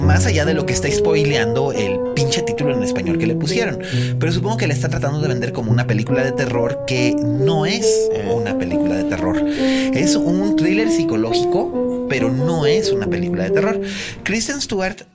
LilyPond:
\new Staff \with { instrumentName = "tuba" } { \time 4/4 \tempo 4 = 138 fis,4 fis4 gis4 ais4 | b4 ais4 b4 e4 | fis4 b,2. | fis4 b,4 b4 cis'4 |
d'4 g4 a4 ais8 c'8 | d'4 dis'8 d'8 c'4 d'4 | dis'4 e'4 f'4 b4 | c'8 b8 a8 g8 f4 g4 | }